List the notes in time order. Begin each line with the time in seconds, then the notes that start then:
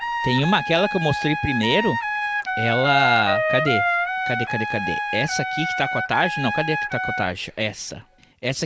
0.00 A#5
0.42 G#5
1.62 A#5
2.01 G#5
2.45 F#5
2.84 F5
3.26 D#5
3.65 F5
4.06 F#5
4.46 G#5
5.28 F#5
6.10 G#5
6.90 F#5